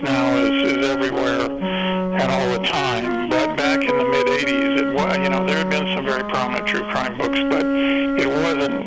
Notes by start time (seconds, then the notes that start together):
0.00 C#4
1.09 C#3
1.59 F#3
2.73 F#4
3.02 F4
3.28 D#4
3.58 C#4
3.84 B3
4.39 C#4
4.96 F#3
6.03 G#3
7.17 C#4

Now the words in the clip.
now is is everywhere and all the time. But back in the mid '80s, it was you know there had been some very prominent true crime books, but it wasn't